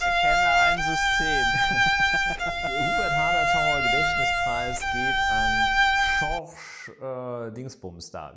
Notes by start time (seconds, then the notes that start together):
0.00 F5
0.76 G5
2.39 F5
4.80 G5